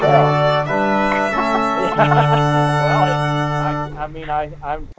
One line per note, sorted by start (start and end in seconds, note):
0.00 0.67 D3
0.00 0.66 F#4
0.00 0.65 A4
0.00 0.66 D5
0.66 1.33 G3
0.66 1.31 D4
0.66 1.31 B4
0.66 1.96 E5
1.31 1.95 A3
1.31 1.96 C#4
1.31 3.92 A4
1.95 3.91 D3
1.95 3.91 D4
1.95 3.92 F#5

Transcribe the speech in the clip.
Well. yeah. well, I, I, I mean, I, I'm,